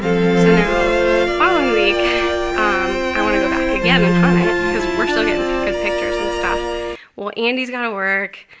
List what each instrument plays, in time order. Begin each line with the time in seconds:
0.00 cello F3, viola C4, violin A4 F5
0.64 cello A3, viola F4, violin C5
1.26 cello A#3, violin D5
1.88 violin G5
2.53 cello C4, violin C5
3.16 viola E4
3.81 cello F3, viola F4, violin A5
4.43 cello F4
4.76 cello E4
5.07 cello D4, violin D5
5.36 cello C4
5.70 cello A#3, violin A#5